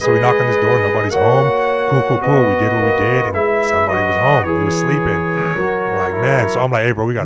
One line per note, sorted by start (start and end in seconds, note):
0.00 1.09 G#3
0.00 1.11 G#4
0.00 1.11 B4
0.00 1.10 D#5
1.09 2.20 A#3
1.09 3.33 F#4
1.09 2.23 C#5
1.09 2.21 F#5
2.21 2.78 B3
2.21 5.55 B4
2.21 3.32 D#5
2.79 3.33 A#3
3.33 3.88 G#3
3.33 3.88 E4
3.33 3.88 E5
3.88 4.43 F#3
3.88 4.46 F#4
3.88 4.43 D#5
4.43 5.54 E3
4.43 5.57 G#4
4.43 6.65 C#5
5.55 6.65 F#3
5.55 6.11 F#4
5.55 6.65 A#4
6.11 6.65 E4